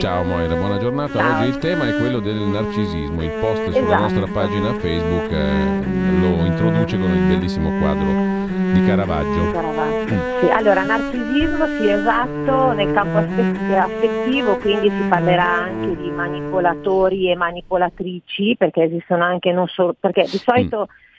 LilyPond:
\new Staff \with { instrumentName = "cello" } { \time 4/4 \tempo 4 = 113 b2 cis'4 d'4 | gis2 a4 gis8 fis8 | gis4 a4 g4 fis4 | e4 fis4 g2 |
fis4 gis4 a4 b4 | cis'4 d'2 d4~ | d8 e8 fis8 g8 a4 b8 a8 | g8 e8 a8 a,8 d2 | }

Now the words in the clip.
Ciao Moira, buona giornata. Ciao. Oggi il tema è quello del narcisismo. Il post sulla Esatto. nostra pagina Facebook eh, lo introduce con il bellissimo quadro di Caravaggio. Di Caravaggio. Mm. Sì, allora, narcisismo, sì, esatto, nel campo aspe- affettivo, quindi si parlerà anche di manipolatori e manipolatrici, perché esistono anche non solo, perché di solito